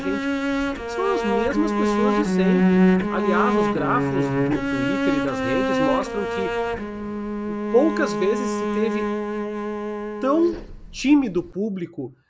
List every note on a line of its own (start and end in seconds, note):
0.00 0.75 C#4
0.76 1.51 A#3
1.52 2.25 G#3
2.25 3.00 F#3
3.01 3.76 G#3
3.76 4.51 C#3
4.54 5.28 C#4
5.28 6.02 C4
6.02 6.77 A#3
6.78 10.53 G#3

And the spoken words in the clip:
gente. São as mesmas pessoas de sempre. Aliás, os grafos do Twitter e das redes mostram que poucas vezes se teve tão tímido público